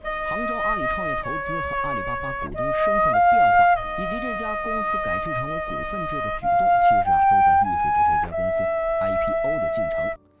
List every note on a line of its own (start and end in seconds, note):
0.03 1.23 D#5
1.23 2.48 C#5
2.54 3.13 D#5
3.13 3.75 F5
3.75 6.41 D#5
6.41 7.04 F5
7.04 7.63 G5
7.63 8.26 G#5
8.30 10.16 E5